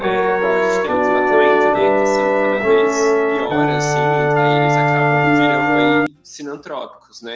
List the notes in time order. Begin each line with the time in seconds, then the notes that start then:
0.00 F#3 F#4 A#4 C#5
0.42 E4
0.85 B3 D4 F#4 D5
1.29 A3
1.74 G3 B4 E5
2.60 A3 C#4 A4
3.49 D3 D4 F#5
4.35 F5
5.23 D4
5.66 A#4